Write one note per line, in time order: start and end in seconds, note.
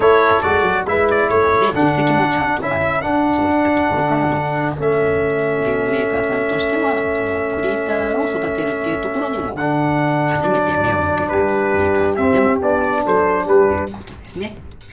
0.00 0.42 A3
0.00 0.43 E4
0.00 0.84 A4
0.00 0.41 C#5
0.41 0.62 G#3
0.41 0.86 F#4
0.41 0.85 D5
0.62 0.84 F#3
0.86 1.29 G#3
0.86 1.73 E4
0.86 1.28 B4
0.86 1.09 E5
1.10 1.29 D5
1.28 1.72 A3
1.28 11.28 A4
1.28 1.72 C#5
1.73 2.15 D3
1.73 2.61 D4
1.73 2.62 F#5
2.15 2.58 D4
2.61 3.04 C#4
2.61 3.02 E4
2.61 3.01 E5
3.01 4.75 D4
3.01 3.90 D4
3.01 4.75 F#5
3.90 4.77 D3
4.76 9.54 A3
4.76 9.54 C#4
4.76 9.56 E5
9.54 10.41 D3
9.54 12.17 D4
9.54 10.42 F#5
10.42 11.31 F#3
10.42 11.28 D5
11.28 12.17 G3
11.28 13.04 G4
11.28 12.15 B4
12.15 12.60 C4
12.15 12.61 C4
12.15 12.59 E5
12.60 13.05 B3
12.60 13.90 D4
12.60 13.05 D5
13.05 13.48 F#3
13.05 13.45 A4
13.05 13.47 C5
13.45 13.92 G3
13.45 13.89 G4
13.45 13.91 B4